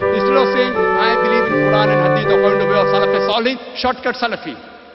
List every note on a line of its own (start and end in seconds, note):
0.00 0.74 G3
0.00 0.74 G4
0.00 0.73 B4
0.00 3.32 D5
0.73 1.47 F#3
0.73 1.10 A4
0.73 1.48 A4
1.11 1.48 B4
1.47 2.21 D3
1.47 1.85 G4
1.47 2.23 C5
1.85 2.22 F#4
2.23 3.33 G3
2.23 3.33 G4
2.23 3.33 B4